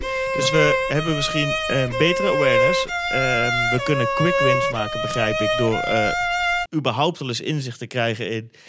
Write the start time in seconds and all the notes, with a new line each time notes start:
0.02 C5
0.94 D#5
1.91 C5
2.88 F5
3.78 C#5
4.75 D#5
5.71 F5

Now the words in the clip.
Dus we hebben misschien een betere awareness. Ehm, we kunnen quick wins maken, begrijp ik, door eh, überhaupt al eens inzicht te krijgen in